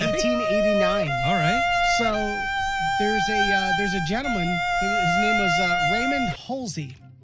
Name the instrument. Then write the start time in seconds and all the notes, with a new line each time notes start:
violin
0.00 D#5
1.07 F5
2.12 G5
4.22 F5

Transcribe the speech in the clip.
in 1889. All right. So there's a uh, there's a gentleman. His name was uh, Raymond Holzhey.